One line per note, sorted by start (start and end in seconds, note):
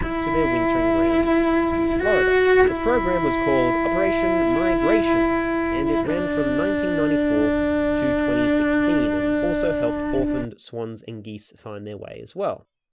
0.02 1.99 E4
1.99 2.66 F#4
2.67 6.04 E4
6.06 10.45 D4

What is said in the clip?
to their wintering grounds in Florida. The program was called Operation Migration, and it ran from 1994 to 2016 and also helped orphaned swans and geese find their way as well.